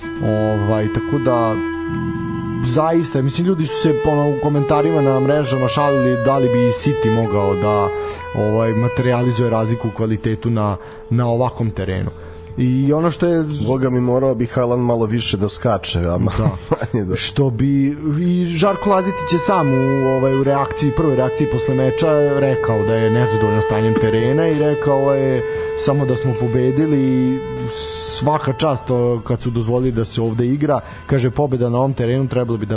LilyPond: \new Staff \with { instrumentName = "violin" } { \time 4/4 \tempo 4 = 66 e'1 | a'4 gis'4 cis''4 b'8 a'8 | gis'4 b'2 a'4~ | a'1~ |
a'1~ | a'8 b'2 a'4.~ | a'1~ | a'1 | }